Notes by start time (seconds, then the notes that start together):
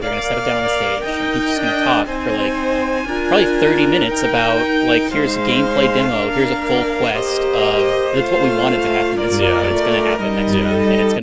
0.00 A#3 A#4 D5 F5
1.00 D#4 D#5 G5
1.55 D4
2.06 C4 D#4 C5 G#5
3.04 D4 F4 A#4
4.06 D#4 G5
5.09 G#3 C5 F5
6.10 A#3 D4 A#4
7.11 G4 C5 D#5
8.14 A3 F4 F5
9.15 A#3 A#4 D5
9.67 A3
10.18 G3 D#4 D#5
10.69 A4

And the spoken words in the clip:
They're going to set him down on the stage, and he's just going to talk for like probably 30 minutes about like here's a gameplay demo, here's a full quest of that's what we wanted to happen this year, but it's going to happen next Yeah. year, and it's going